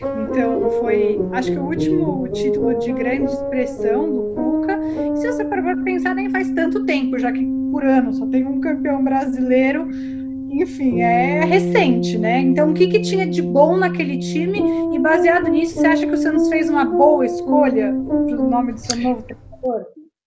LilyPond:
\new Staff \with { instrumentName = "tuba" } { \time 4/4 \tempo 4 = 103 cis'8 c'8 ais8 gis8 fis8 f8 dis8 fis8 | gis8 ais8 c'8 cis'4 gis4 dis'8~ | dis'8 d'4 c'2~ c'8~ | c'1~ |
c'2~ c'8. f4~ f16~ | f1~ | f4 e'4 f'8 e'8 d'4 | e'4 f'4 c'4 d'8 c'8 | }